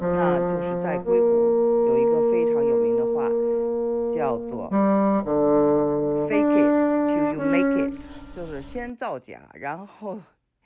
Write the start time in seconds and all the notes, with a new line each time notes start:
0.00 F3
1.03 A#3
4.70 G3
5.24 D3
6.29 D4
7.37 C#4